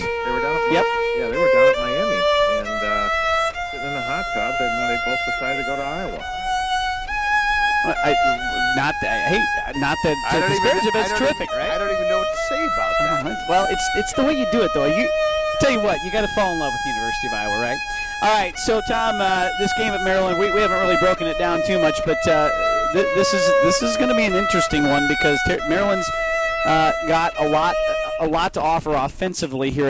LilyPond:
\new Staff \with { instrumentName = "violin" } { \time 4/4 \tempo 4 = 68 ais'4. c''8 d''4 e''4 | f''2. fis''4 | gis''4 f''8 fis''8 gis''4 ais''4~ | ais''4 dis''4 e''4 fis''4 |
dis''2 gis''2~ | gis''4 fis''2 e''4 | dis''4 e''4 cis''4 dis''8 e''8 | fis''4 e''2 dis''4 | }